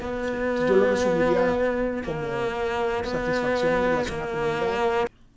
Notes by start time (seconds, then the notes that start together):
0.00 B3
2.03 A#3
3.04 B3
4.08 A#3